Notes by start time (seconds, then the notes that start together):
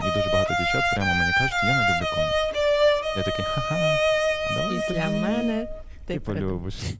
0.00 D#5
0.48 F5
1.00 G5
1.50 F5
2.00 D#5
2.54 D5
3.02 D#5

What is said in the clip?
І дуже багато дівчат прямо мені кажуть, я не люблю коні. Я такий, ха-ха, а давай Після тобі мене ти ти, полюбиш.